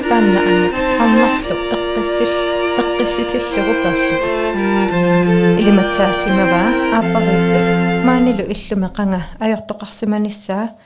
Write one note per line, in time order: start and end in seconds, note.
0.00 0.70 D4
0.00 0.73 F4
0.00 0.71 A#4
0.00 0.72 A#5
0.70 1.40 C4
0.70 1.43 D#4
0.70 1.42 C5
0.70 1.42 A5
1.40 4.19 A#3
1.40 3.50 F4
1.40 3.51 D5
1.40 3.51 A#5
3.50 4.20 E4
3.50 4.55 C5
3.50 4.21 G5
4.20 4.53 A3
4.20 6.28 F4
4.20 5.60 A5
4.53 4.88 G3
4.53 4.91 A#4
4.91 5.60 F3
4.91 5.25 C5
5.26 5.60 A4
5.60 6.30 A#3
5.60 6.27 D5
5.60 6.99 G5
6.27 6.99 C4
6.27 6.98 E4
6.27 6.62 C5
6.66 7.00 A#4
6.99 8.38 F3
6.99 8.39 C4
6.99 8.40 A4
6.99 8.41 F5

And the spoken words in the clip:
таанна ангут арнарлу эққиссил эққисситиллугу перлугу. Илиматсаассимаваа ааппарииттут маанилу иллуме qanga ajortoqarsimanissаа